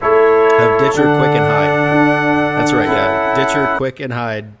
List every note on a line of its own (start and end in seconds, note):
0.01 0.94 A3
0.01 0.94 E4
0.01 3.79 A4
0.01 0.96 C#5
0.94 1.90 D3
0.94 2.85 D4
0.94 3.79 F#5
1.91 2.86 D4
2.85 3.79 C#4
2.85 3.79 E4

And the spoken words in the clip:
of Ditcher Quick and Hyde. That's right, uh, Ditcher Quick and Hyde.